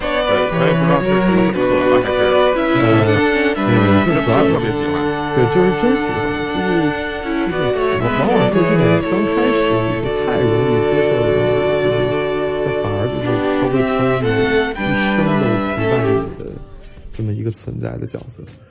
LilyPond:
<<
  \new Staff \with { instrumentName = "violin" } { \time 4/4 \tempo 4 = 118 d''4 cis''2 b'4 | d''4 e''4 fis''4 e''4~ | e''4 fis''2.~ | fis''2.~ fis''8. e''16~ |
e''16 d''8 cis''8 d''8 cis''2 d''16~ | d''1~ | d''2. e''4 | fis''4 g''4 e''2 | }
  \new Staff \with { instrumentName = "violin" } { \time 4/4 cis''8 b'4. ais'4 fis'4 | b'4. a'4. b'4 | a'1~ | a'2~ a'8. d''8 cis''8 b'16~ |
b'16 a'8 gis'4 a'2~ a'16~ | a'1~ | a'2 g'2 | a'4 b'2 a'8 g'8 | }
  \new Staff \with { instrumentName = "viola" } { \time 4/4 d'8 fis'8 g'8 cis'8 fis'8 e'8 d'4 | fis'4 e'4 d'8 cis'8 d'4 | cis'4 d'2.~ | d'2~ d'16 e'8 fis'4 b16~ |
b8. e'2. fis'16~ | fis'1~ | fis'2 d'4 c'4~ | c'4 d'2 cis'4 | }
  \new Staff \with { instrumentName = "cello" } { \time 4/4 b4 e4 fis4 b,4 | b4 cis'4 d'4 g4 | a4 d2.~ | d8. d'4. cis'8 b8 a8 gis16~ |
gis16 fis8 e4 a2 d16~ | d1~ | d2 b4 c'4 | a4 g2 a4 | }
>>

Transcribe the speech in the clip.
对，咱也不知道是怎么是渴了还是呃，没有没有，就是主要特别喜欢，对，就是真喜欢，就是。就是往往往就是这种刚开始你不太容易接受的东西，就是它反而就是它会成为你一生都陪伴着你的这么一个存在的角色。